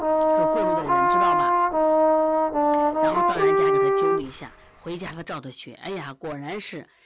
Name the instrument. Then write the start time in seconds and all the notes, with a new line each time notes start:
trombone
0.00 D#4
0.88 F4
1.71 D#4
2.52 D4
2.93 D#4
3.14 F4
3.38 G4